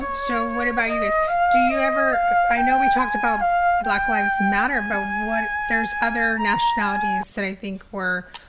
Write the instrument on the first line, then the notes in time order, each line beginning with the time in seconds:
flute
0.00 C#5
0.86 D#5
1.27 F5
1.70 D#5
2.12 F5
2.56 G5
2.98 G#5
3.40 F5
3.83 G5
4.69 G#5
6.37 A#5
6.80 G#5